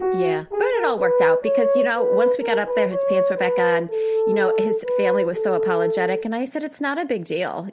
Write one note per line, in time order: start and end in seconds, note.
0.00 0.44 F#4
0.50 0.72 G#4
0.72 0.97 A#4
0.97 1.42 B4
1.42 1.90 C#5
1.95 2.39 B4
2.39 2.63 A#4
2.66 2.90 B4
2.90 3.36 C#5
3.36 3.84 B4
3.88 4.83 A4
4.83 5.31 B4
5.33 6.28 A4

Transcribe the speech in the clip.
Yeah, but it all worked out because you know once we got up there, his pants were back on. You know, his family was so apologetic, and I said it's not a big deal.